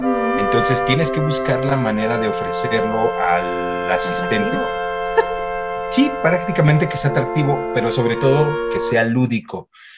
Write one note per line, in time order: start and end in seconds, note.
0.00 0.98 B3
0.00 1.95 G4
0.00 0.97 D5
0.00 0.96 F5
0.96 1.95 C4
0.96 7.96 C5
0.96 1.93 E5
1.95 7.01 F3
1.95 7.03 A4
1.95 7.95 F5
7.01 7.98 A3
7.01 8.96 F4
7.95 8.96 A#3
7.95 8.93 A#4
7.95 8.92 C#5